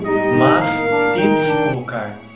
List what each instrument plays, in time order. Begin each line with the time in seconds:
0.00 tuba G3, saxophone D#4, horn G4, trumpet D#5
0.32 tuba D#3
0.61 tuba A#3, horn A#4, trumpet F5
0.88 saxophone D4
1.17 tuba D#3, saxophone D#4, trumpet G5
1.45 saxophone D4